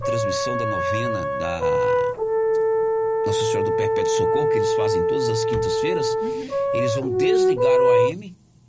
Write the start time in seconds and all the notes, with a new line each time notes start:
0.01 C#5
1.60 B4
2.17 A4
6.49 C#5
7.03 F#4
7.57 B4